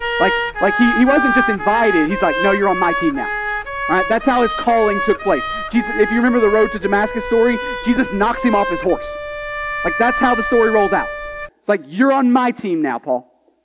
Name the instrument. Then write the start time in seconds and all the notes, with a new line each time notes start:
oboe
0.00 A#4
0.55 G#4
1.05 G4
1.58 G#4
2.09 C5
2.60 C#5
3.14 G#4
3.65 C#5
4.19 D#5
4.66 C#5
5.18 D#5
5.74 G#4
6.25 C#5
6.81 B4
8.33 C5
8.88 D5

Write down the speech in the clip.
Like, like he, he wasn't just invited. He's like, no, you're on my team now. All right, that's how his calling took place. Jesus, if you remember the road to Damascus story, Jesus knocks him off his horse. Like that's how the story rolls out. It's like, you're on my team now, Paul.